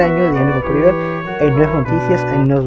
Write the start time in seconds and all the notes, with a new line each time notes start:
0.00 B3 F#4 B4 E5
0.34 D5
0.62 E3 G4 C#5
1.24 F#3 F#4 A#4
1.54 E4
1.84 B2 D4 F#4 B4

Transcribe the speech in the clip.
año de Ánimo por Llevar. Hay nuevas noticias, hay nuevos